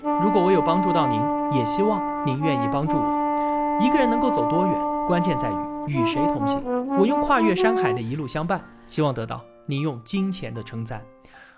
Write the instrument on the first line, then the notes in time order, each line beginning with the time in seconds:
saxophone
0.00 D4
2.36 C#4
2.82 D4
5.90 E4
6.12 D4
6.36 C#4
6.62 B3
6.85 C#4
7.06 D4
7.33 E4
7.54 F#4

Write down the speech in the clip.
如果我有帮助到您，也希望您愿意帮助我。一个人能够走多远，关键在于与谁同行。我用跨越山海的一路相伴，希望得到您用金钱的称赞。